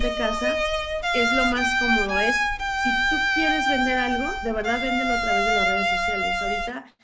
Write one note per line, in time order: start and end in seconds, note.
0.00 1.02 D#5
1.02 1.54 F5
1.56 2.08 G5
2.08 2.59 G#5
2.59 4.63 G5
4.63 6.69 F5